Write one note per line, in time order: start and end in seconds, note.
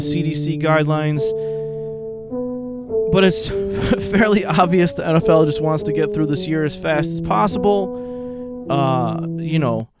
0.00 1.15 D3
1.15 2.30 A3
2.30 2.87 B3
2.88 3.46 A3
3.48 4.62 G3
4.62 5.19 C#4
5.20 5.78 A3
5.78 6.34 G#3
6.34 6.91 F#3
6.91 7.49 E3
7.51 8.65 B3
8.65 9.80 E3